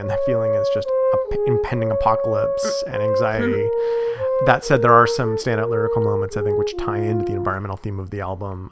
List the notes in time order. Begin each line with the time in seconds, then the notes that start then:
0.00 C#5
0.84 C5
1.25 G#4
1.68 C#5
2.90 C5
3.35 A#4
4.17 C5
4.62 A#4
5.21 A4
5.48 A#4
6.31 G#4
6.72 F4